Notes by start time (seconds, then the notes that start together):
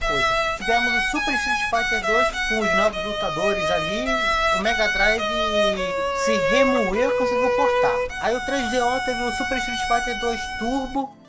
0.01 E5
0.60 F#5
1.15 G#5
1.74 F#5
2.02 E5
2.33 F#5
2.60 E5
2.93 D#5
4.05 E5
4.63 F#5
5.18 D#5
5.76 C#5
6.93 B4
8.09 F#5